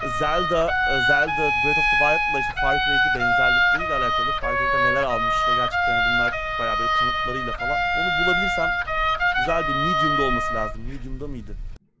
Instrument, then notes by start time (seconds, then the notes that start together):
oboe
0.00 D#5
0.67 F#5
1.27 G#5
2.56 F#5
3.18 F5
3.78 D#5
4.41 C#5
5.09 D#5
5.71 F5
6.32 D#5
7.58 F5
8.86 D#5
9.19 F5
9.34 F#5
9.47 D#5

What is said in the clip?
Zelda e, Zelda Breath of the Wild'la işte Far Cry 2 benzerlikleriyle alakalı Far Cry 2'den neler almış ve gerçekten hani bunlar bayağı böyle kanıtlarıyla falan onu bulabilirsem güzel bir Medium'da olması lazım. Medium'da mıydı?